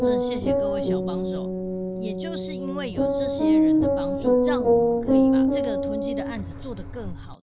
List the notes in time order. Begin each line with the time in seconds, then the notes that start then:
0.00 B3
0.45 C#4
0.84 F#3
2.97 C#4
3.39 D#4
3.81 C#4
4.24 B3
4.64 A#3
5.07 C4
5.47 C#4